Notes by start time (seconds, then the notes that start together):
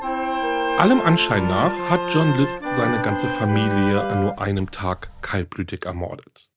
0.00 C4 E4 C5 G5
0.40 A#3
0.87 A3 F4 A5
1.30 G3 A#4
1.75 F3 C5
2.59 B3 D4 D5 G5
3.06 C5
3.47 G3 G4 B4
3.94 F5